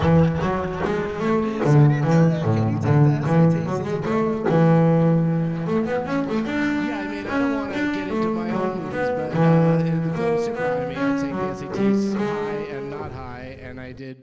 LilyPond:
\new Staff \with { instrumentName = "double bass" } { \time 4/4 \tempo 4 = 148 e4 fis4 gis4 a4 | d4 e4 a,4 d4 | e4 fis8 gis8 a4 e4~ | e2 a8 b8 cis'8 a8 |
d'2 cis'4 d'4 | a4 fis4 b4 e4~ | e4 ais4 b4 cis'4 | fis4 g4 gis2 | }